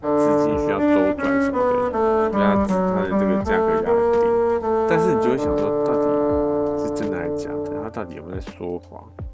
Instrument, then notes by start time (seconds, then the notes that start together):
bassoon
0.02 D3
0.77 D4
1.17 C#4
1.52 B3
1.92 A3
2.31 G3
2.68 F#3
3.09 G3
3.44 A3
3.85 A#3
4.60 A3
5.35 D3